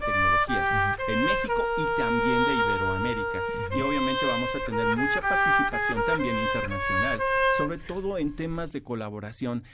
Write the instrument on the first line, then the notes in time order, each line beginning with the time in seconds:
oboe
0.00 D5
0.47 G4
0.98 C5
1.48 A#4
3.70 C5
4.71 A#4
4.96 G#4
5.22 G4
5.71 G#4
5.95 A#4
6.18 C5
6.69 C#5
7.18 C5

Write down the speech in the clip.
tecnologías en México y también de Iberoamérica. Y obviamente vamos a tener mucha participación también internacional, sobre todo en temas de colaboración,